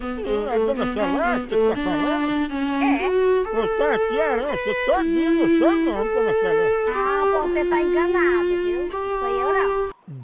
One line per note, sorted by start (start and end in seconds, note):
0.00 0.24 B3
0.24 0.49 G#3
0.50 0.75 A3
0.76 0.98 B3
0.98 1.22 C#4
1.23 1.48 B3
1.51 1.75 A3
1.75 2.49 D4
2.49 2.99 C#4
2.99 3.45 F#4
3.45 4.44 A4
4.48 4.96 B4
4.96 5.94 E4
5.94 6.94 A4
6.94 7.41 G4
7.41 8.90 F4
8.91 9.90 G4